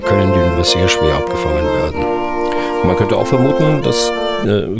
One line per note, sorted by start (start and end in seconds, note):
0.00 0.64 A3
0.00 1.60 F4
0.00 0.90 C5
0.00 0.62 C5
0.62 1.25 A#3
0.62 1.26 D5
0.90 1.54 A#4
1.25 1.89 F3
1.25 1.90 C5
1.59 1.90 D#4
1.59 1.90 A4
1.90 2.53 A#2
1.90 3.18 D4
1.90 4.45 F4
1.90 3.17 A#4
2.53 3.16 A#3
3.17 3.80 A3
3.17 3.79 C4
3.17 3.82 C5
3.79 4.43 A#3
3.79 4.12 A#3
3.79 4.45 D5
4.14 4.45 A3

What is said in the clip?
können die nur sehr schwer abgefangen werden. Man könnte auch vermuten, dass äh,